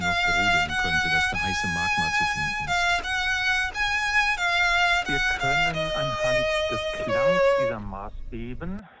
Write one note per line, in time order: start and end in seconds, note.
0.00 0.67 F5
0.68 1.34 F#5
1.34 2.67 G#5
2.67 3.00 F5
3.03 3.71 F#5
3.74 4.37 G#5
4.37 5.04 F5
5.05 5.38 F#5
5.39 5.73 F5
5.73 7.08 D#5
7.08 7.75 C#5